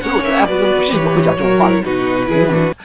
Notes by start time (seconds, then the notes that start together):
0.00 A#3 C#4 C#5 F#5
0.23 E5
0.45 B3 F#4 B4 D5
0.90 E3 G4 C#5
1.36 F#3 F#4 A#4
1.60 E4
1.83 B2 D#4 F#4 B4
2.26 E3 E4 G#4
2.49 D4 F#4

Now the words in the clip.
所以我觉得艾弗森不是一个会讲这种话的人，你知道？鼓舞的人。